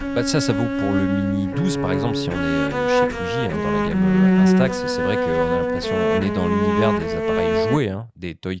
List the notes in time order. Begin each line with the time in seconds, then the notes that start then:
0.00 C#4
1.53 C#3
2.34 C#4
2.71 B3
3.11 A#3
3.52 G#3
3.92 F#3
4.66 B3
5.82 A3
6.24 G#3
7.01 A3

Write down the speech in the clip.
Bah ça, ça vaut pour le Mini 12, par exemple, si on est chez Fuji, hein, dans la gamme Instax. C'est vrai qu'on a l'impression, on est dans l'univers des appareils joués, hein, des toy